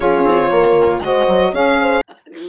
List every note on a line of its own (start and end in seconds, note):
0.00 0.24 C#4
0.00 1.01 F4
0.00 0.50 G#4
0.00 1.02 C#5
0.24 0.50 C4
0.50 0.99 A#3
0.50 1.04 A#4
0.99 1.25 G#3
0.99 1.52 F#4
0.99 1.52 C5
0.99 1.54 D#5
1.27 1.53 F#3
1.52 2.01 C#4
1.52 2.01 G#4
1.52 1.78 C#5
1.52 2.01 F5
1.81 2.01 C5